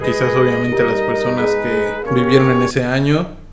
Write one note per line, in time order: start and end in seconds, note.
0.00 0.66 G#3
0.00 0.66 G#4
0.00 0.67 B4
0.00 1.36 D#5
0.68 1.37 G3
0.68 2.04 D#4
0.68 1.36 A#4
1.36 2.03 G#3
1.36 2.04 G#4
1.36 2.04 B4
2.03 2.71 A#3
2.03 2.71 C#4
2.03 2.71 G4
2.03 2.71 C#5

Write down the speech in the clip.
Quizás obviamente las personas que vivieron en ese año